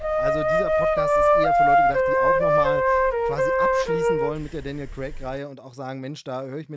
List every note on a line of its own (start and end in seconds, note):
0.00 0.96 D#5
0.96 1.44 D5
1.44 1.92 F5
1.94 2.40 C5
2.40 2.64 D5
2.64 3.11 C5
3.11 3.35 A#4
3.37 3.85 C5
3.86 4.34 A#4